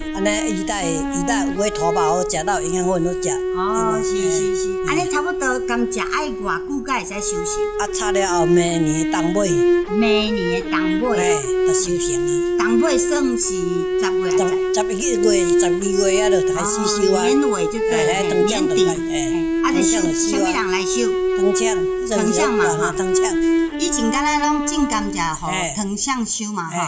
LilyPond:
\new Staff \with { instrumentName = "viola" } { \time 4/4 \tempo 4 = 76 dis'4 cis'4 gis'4 fis'4~ | fis'1~ | fis'4 gis'4 fis'8 f'8 dis'4 | f'8 gis'8 ais'8 dis'8 gis'8 fis'8 f'4~ |
f'4 fis'2 f'4 | fis'4 gis'4. a'8 gis'8 fis'8 | e'2 fis'2 | gis'4 fis'8 e'8 d'2 | }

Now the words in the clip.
安尼，伊代伊代有诶土包好食，到营养分好食。哦，是是是，安尼差不多甘食爱偌久才会使收成？啊，插了后明年冬尾。明年的冬尾。哎，就收成啊。冬尾算是十月啊？十十一月、十二月啊，就开始收啊。年尾就对，年底。哎，啊，就收，什么人来收？糖厂。糖厂嘛，哈。糖厂。以前敢若拢种甘蔗，吼，糖上收嘛，吼。